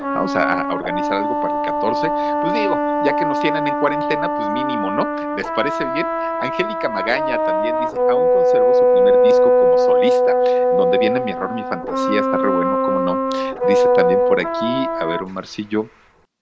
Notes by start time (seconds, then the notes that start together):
0.00 C#4
0.84 D4
5.44 E4
7.11 D#4
7.92 B3
11.89 C4
13.56 B3
14.42 E4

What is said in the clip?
Vamos a, a, organizar algo para el 14. Pues digo, ya que nos tienen en cuarentena, pues mínimo, ¿no? ¿Les parece bien? Angélica Magaña también dice, aún conservo su primer disco como solista, en donde viene mi error, mi fantasía, está re bueno, ¿cómo no? Dice también también por aquí, a ver, un Marcillo.